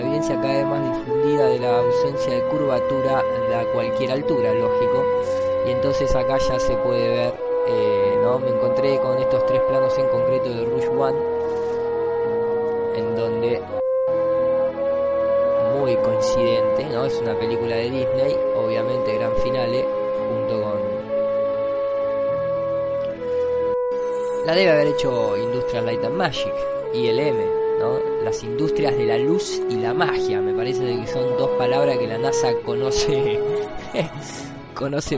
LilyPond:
\new Staff \with { instrumentName = "horn" } { \time 4/4 \tempo 4 = 57 e'4 a'8 b'8 c''2 | b'4 c''2 b'4 | c''2 ais'2~ | ais'4 c''4 cis''4 c''4 |
ais'4 c''2. | cis''2 b'2~ | b'4 cis''8 a'4. gis'4 | fis'4. b'4 ais'8 gis'4 | }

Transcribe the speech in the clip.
evidencia cada vez más difundida de la ausencia de curvatura a cualquier altura, lógico. Y entonces acá ya se puede ver, eh, ¿no? Me encontré con estos tres planos en concreto de Rush One, en donde muy coincidente, ¿no? Es una película de Disney, obviamente gran finale, junto con... La debe haber hecho Industrial Light and Magic, ILM, ¿no? Las industrias de la luz y la magia, me parece que son dos palabras que la NASA conoce, conoce